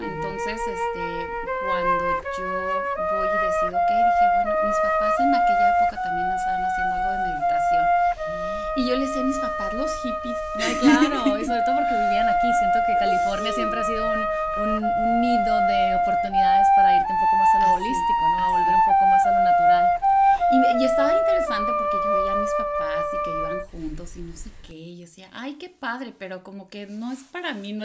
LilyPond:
\new Staff \with { instrumentName = "flute" } { \time 4/4 \tempo 4 = 81 ais'2 c''4 cis''4 | dis''4 f''4 dis''4 f''4 | fis''2 f''4 dis''4~ | dis''2.~ dis''8 f''8~ |
f''2 dis''2 | f''2 g''4 a''4 | ais''4 a''8 g''8 f''4 g''8 f''8 | e''4 d''2. | }